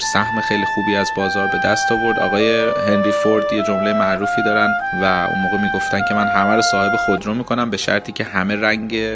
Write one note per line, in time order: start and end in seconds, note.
0.00 1.18 A5
1.18 2.38 G5
2.38 3.57 D5
3.57 4.17 E5
4.19 4.79 F5
4.80 5.98 G5
5.98 7.18 F5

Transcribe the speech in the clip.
سهم خیلی خوبی از بازار به دست آورد. آقای هنری فورد یه جمله معروفی دارن و اون موقع می‌گفتن که من همه رو صاحب خودرو می‌کنم به شرطی که همه رنگ